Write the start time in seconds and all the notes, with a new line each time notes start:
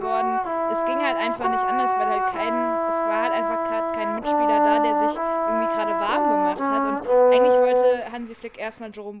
0.00 F#4
0.45 E4
1.42 F#4
2.34 E4
4.22 D4
5.14 E4
6.09 D4
6.57 C#4
7.04 B3